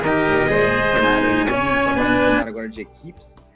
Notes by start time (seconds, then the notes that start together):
0.00 D#3 A#4 D#5
0.06 G4
0.48 G#3 G#4 C5
0.99 D#4 G#5
1.45 C#4 C#5
1.95 B3 D4 B4